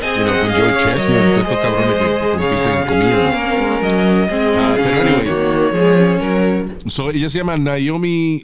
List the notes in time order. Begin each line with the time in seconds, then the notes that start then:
0.00 C4 G#4 D#5 G#5
0.25 F#5
0.48 C#4 F5
0.72 C#5
0.93 F#3 A#4 D#5
1.42 G#3 G#4 C5
2.37 C#3 C#5 F5
2.85 C#4 G#4
3.11 C4
3.33 A#3 A#4
3.58 G#3
3.81 F#3 D#5
4.28 G#3 C4 G#4
4.75 C#3 C#4 F5
4.99 C4
5.23 D#3 A#3 F#4 C#5
5.72 F3 G#3 G#4
5.96 C#4
6.20 F#3 A#4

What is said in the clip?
you know, con Joy Chestnut y todos estos cabrones que, que compiten comiendo. Comiendo. Ah, pero anyway, so, ella se llama Naomi